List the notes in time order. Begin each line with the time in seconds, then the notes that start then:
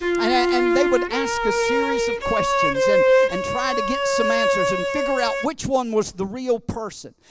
0.00 F4
1.09 A#4
2.21 C#5
2.75 C5
3.29 C#5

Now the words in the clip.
And, uh, and they would ask a series of questions and, and try to get some answers and figure out which one was the real person.